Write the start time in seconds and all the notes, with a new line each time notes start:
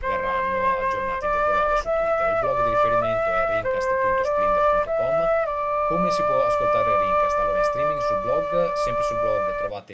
0.02 C5
1.21 D5
1.84 E5
2.42 D5
3.01 E5
3.63 C5
4.24 D5
4.86 E5
5.45 D5